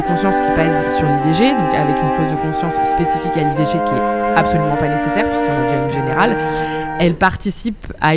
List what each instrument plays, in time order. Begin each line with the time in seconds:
0.00 cello B3 D4, flute G4 G5
1.18 cello C4 D#4, flute G#5
2.38 cello A#3, flute G5
3.54 cello G#3, flute C5 F5
4.71 cello A#3 D4, flute A#4
5.90 cello D#3 A#3, flute G5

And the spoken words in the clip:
conscience qui pèse sur l'IVG, donc avec une clause de conscience spécifique à l'IVG qui est absolument pas nécessaire puisqu'il y en a déjà une générale, elle participe à